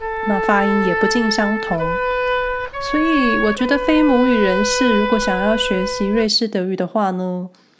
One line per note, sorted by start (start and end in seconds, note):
0.00 1.78 A4
1.78 2.67 B4
2.72 3.58 C#5
3.58 6.26 B4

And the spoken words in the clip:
那发音也不尽相同。所以我觉得非母语人士如果想要学习瑞士德语的话呢，